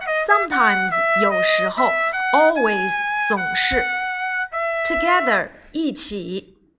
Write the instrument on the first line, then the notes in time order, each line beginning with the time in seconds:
trumpet
0.00 F#5
0.06 D#5
0.29 E5
0.50 F#5
0.90 E5
1.30 D#5
1.76 E5
2.12 F#5
2.54 G#5
3.36 F#5
4.51 E5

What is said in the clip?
sometimes 有时候，always 总是，together 一起，